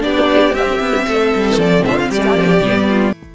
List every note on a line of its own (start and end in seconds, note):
0.00 0.52 B3
0.00 0.52 D4
0.00 1.07 G4
0.00 0.54 D5
0.52 0.78 C4
0.52 2.60 C4
0.52 1.57 E5
0.80 1.06 B3
1.07 1.33 A3
1.07 1.85 A4
1.34 1.57 G3
1.57 1.83 F3
1.57 1.84 D5
1.85 2.09 D3
1.85 2.09 F4
1.85 1.97 E5
1.97 2.10 F5
2.09 2.34 G3
2.09 2.87 G4
2.09 3.13 D5
2.34 2.60 F3
2.61 3.13 G3
2.61 3.13 B3
2.88 3.13 F4